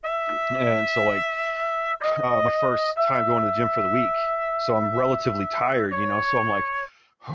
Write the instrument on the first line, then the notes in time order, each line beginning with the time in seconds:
trumpet
0.03 E5
2.00 D#5
2.96 E5
5.90 C#5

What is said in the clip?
and so like uh, my first time going to the gym for the week, so I'm relatively tired. You know, so I'm like,